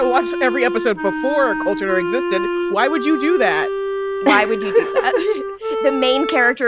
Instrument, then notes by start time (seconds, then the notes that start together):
clarinet
0.00 F4
0.95 D#4
1.85 F4
2.77 G4
5.60 A4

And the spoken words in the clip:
to watch every episode before Cole Turner existed. Why would you do that? Why would you do that? the main character